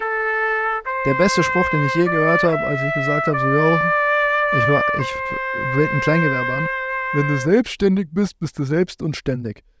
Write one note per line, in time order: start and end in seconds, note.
0.00 0.83 A4
0.85 2.05 C5
2.05 2.47 D5
2.52 3.33 E5
3.33 4.99 D5
4.99 7.49 C5